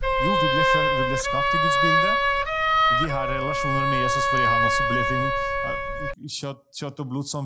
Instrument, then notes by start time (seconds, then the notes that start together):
oboe
0.02 C5
1.23 C#5
2.45 D#5
3.08 C#5